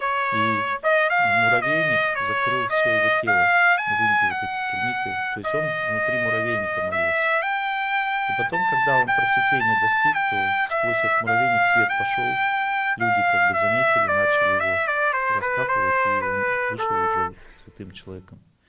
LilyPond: \new Staff \with { instrumentName = "trumpet" } { \time 4/4 \tempo 4 = 111 cis''4. dis''8 f''4 dis''4 | cis''4 dis''4 f''4 gis''4 | fis''2 dis''2~ | dis''8. e''4 g''2 a''16~ |
a''8. g''4 a''4 g''4 e''16~ | e''8. f''4~ f''16 g''2 | f''4 e''4 d''4 e''8 d''8 | c''8 b'8 c''4 b'4 a'4 | }